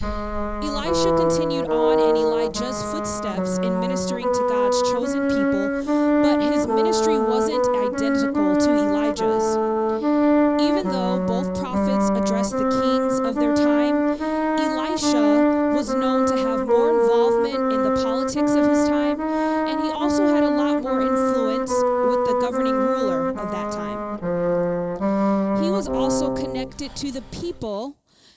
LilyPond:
\new Staff \with { instrumentName = "bassoon" } { \time 4/4 \tempo 4 = 72 gis4 e4 dis4 gis4 | fis4 b4 cis'4 d'4 | a4 b8 cis'8 d'4 a4 | d'4 fis4 g4 c'4 |
d'4 dis'4 d'4 c'4 | ais4 c'4 d'4 dis'4 | d'4 c'4 b4 c'4 | gis4 f4 g4 c4 | }